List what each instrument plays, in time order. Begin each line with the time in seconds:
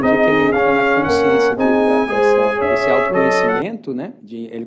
0.00 tuba C4, trombone D#4, horn G#4, trumpet D#5
0.52 tuba C#4, trombone C#4, trumpet F5
1.03 tuba A#3, horn A#4, trumpet F#5
1.56 tuba C4, trombone D#4, horn G#4, trumpet G#5
2.07 tuba G#3, trombone G#4, horn C5
2.55 tuba C#4, horn C#5, trumpet E5
3.09 tuba F#3, trombone A4, trumpet D#5
3.48 trumpet F#5